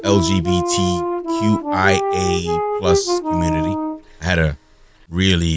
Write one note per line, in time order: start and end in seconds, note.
0.00 0.40 E4
0.40 1.21 F4
1.21 1.61 E4
1.61 1.80 D4
1.80 2.40 G4
2.42 2.81 G#4
2.81 3.01 G4
3.02 3.20 F4
3.20 4.02 D#4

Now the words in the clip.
LGBTQIA plus community. I had to really